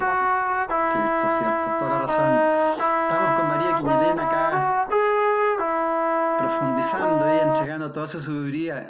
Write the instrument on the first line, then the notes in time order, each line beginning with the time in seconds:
trombone
0.00 F#4
0.69 E4
2.07 D#4
2.79 E4
3.86 D#4
4.17 E4
4.52 F#4
4.90 G#4
5.58 E4
7.01 D#4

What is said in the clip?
momento. Cierto, cierto, toda la razón. Estamos con María Quiñelena acá profundizando y entregando toda su sabiduría.